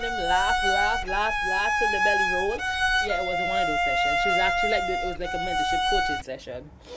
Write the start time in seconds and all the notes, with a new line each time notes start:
0.00 F#5
1.07 G#5
2.58 F#5
3.08 F5
5.23 F#5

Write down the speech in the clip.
them laugh, laugh, laugh, laugh till the belly roll. Yeah, it wasn't one of those sessions. She was actually like, it was like a mentorship coaching session.